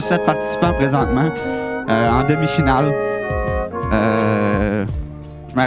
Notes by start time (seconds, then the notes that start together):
0.00 G#3 D#4 C5 G#5
0.92 A#3 C#4 A#4 F#5
1.37 C4 D#4
1.84 C#4 F4 G#4 F5
2.09 F#4
2.32 G#4 C#5
2.77 G#3 D#5
3.21 F#4 C5
3.69 A#3 F4 A#4 C#5